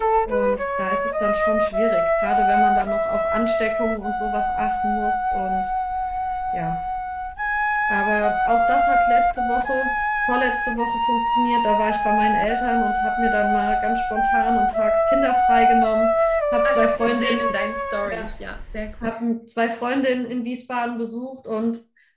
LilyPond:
\new Staff \with { instrumentName = "flute" } { \time 4/4 \tempo 4 = 106 a'8 b'8 cis''4 dis''4 e''4 | fis''4 e''2 fis''4~ | fis''1~ | fis''4 gis''4. fis''8 f''4~ |
f''8 fis''8 gis''2 ais''4~ | ais''4 gis''4 fis''2~ | fis''4 g''8 fis''8 e''4 fis''4 | e''4 d''4 cis''2 | }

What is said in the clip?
und da ist es dann schon schwierig, gerade wenn man dann noch auf Ansteckungen und sowas achten muss. Und ja, aber auch das hat letzte Woche vorletzte Woche funktioniert. Da war ich bei meinen Eltern und habe mir dann mal ganz spontan einen Tag Kinder freigenommen. Habe zwei Freundinnen in deinen Story. Ja, ja, sehr cool. Habe zwei Freundinnen in Wiesbaden besucht und